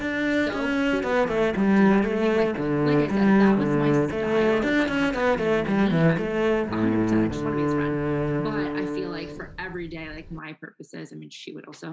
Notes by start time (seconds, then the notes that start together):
0.00 D4
0.53 C#4
1.03 B3
1.28 A3
1.56 G3
2.03 A3
2.57 D3
3.10 G3
3.57 D3
4.11 A3
4.62 D4
4.88 C#4
5.14 B3
5.38 A3
5.67 G3
5.91 E3
6.17 A3
6.69 A2
7.30 D3